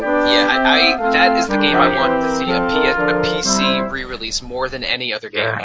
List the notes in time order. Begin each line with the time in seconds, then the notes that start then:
0.00 B3 D4 G4 D5
0.50 C4 E5
0.75 B3
0.96 A3 C4 F4 F5
1.47 G3 D4 G4 A#4
1.70 F3
1.94 E3 C4 C5
2.20 A#4
2.45 F3 F4 A4
2.71 D#3
2.93 D3 F3 A#4
3.41 C3 G3 E4 C5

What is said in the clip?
yeah, I, I that is the Oh, game God, I want to see a, P, a PC re-release more than any other game, Yes.